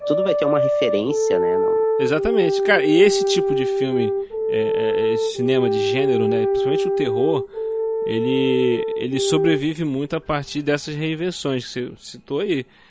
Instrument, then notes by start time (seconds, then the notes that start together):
horn
0.00 D5
1.06 A4
2.13 G4
4.30 A4
5.34 G4
7.53 A4
9.10 G4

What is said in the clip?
Tudo vai ter uma referência, né? Não... Exatamente. Cara, e esse tipo de filme, é, é, cinema de gênero, né? Principalmente o terror, ele, ele sobrevive muito a partir dessas reinvenções que você citou aí.